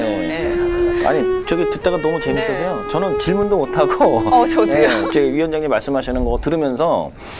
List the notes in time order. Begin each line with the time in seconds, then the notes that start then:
0.00 D#4
0.38 F4
1.06 F#4
1.44 G#4
1.82 A#4
2.51 G#4
3.64 F#4
4.01 E4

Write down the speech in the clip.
네. 아니 저기 듣다가 너무 재밌어서요. 저는 질문도 못 하고. 어, 저도요. 예, 제 위원장님 말씀하시는 거 들으면서